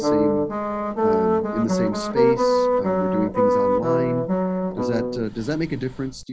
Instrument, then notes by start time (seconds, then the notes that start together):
bassoon
0.00 D3
0.49 G#3
0.95 A3
1.42 G#3
1.68 F#3
1.90 G#3
2.14 A#3
2.35 B3
2.83 F#3
3.33 B3
3.81 E3
4.27 F#3
4.74 B2